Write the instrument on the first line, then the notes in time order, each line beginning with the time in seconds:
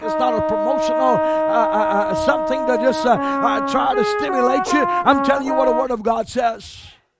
trombone
0.00 D#4
3.12 C#4
3.91 G#4
4.28 F#4
4.68 F4
5.05 C#4
5.47 D#4